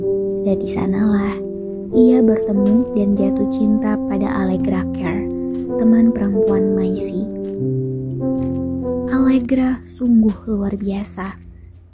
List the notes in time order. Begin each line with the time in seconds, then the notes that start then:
0.00 G3
1.92 A3
2.54 B3
3.16 C4
5.69 B3
6.32 A3
6.96 G3
7.58 C3
8.20 C4
8.82 B3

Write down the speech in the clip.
dan di sanalah ia bertemu dan jatuh cinta pada Allegra Kerr, teman perempuan Maisy. Allegra sungguh luar biasa.